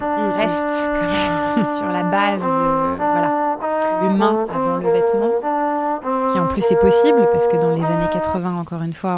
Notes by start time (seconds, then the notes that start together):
0.00 D4
2.41 C4
2.98 D4
3.61 D#4
4.17 A3
4.52 C4
4.82 A#3
5.41 D4
6.02 C4
6.58 A#3
7.81 D#4